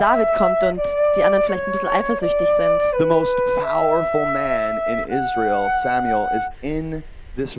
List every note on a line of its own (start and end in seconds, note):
0.00 0.72 E5
0.76 1.48 D5
1.48 2.20 C#5
2.20 2.92 D5
2.92 3.62 B4
3.62 5.07 E5
5.08 6.53 F#5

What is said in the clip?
David kommt und die anderen vielleicht ein bisschen eifersüchtig sind. The most powerful man in Israel, Samuel, is in this